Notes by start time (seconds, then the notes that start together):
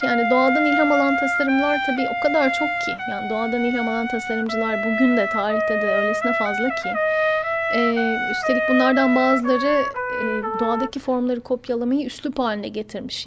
0.00 F5
1.48 G5
1.97 F5
2.98 F#5
4.47 E5
5.48 D#5
6.21 E5
6.45 F#5
6.69 E5
6.83 F5
6.94 D#5
7.43 E5
7.95 F#5
8.42 D#5
8.91 E5
9.43 C#5
9.94 B4
10.42 A4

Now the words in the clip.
Yani doğadan ilham alan tasarımlar tabii o kadar çok ki. Yani doğadan ilham alan tasarımcılar bugün de tarihte de öylesine fazla ki. Ee, üstelik bunlardan bazıları e, doğadaki formları kopyalamayı üslup haline getirmiş.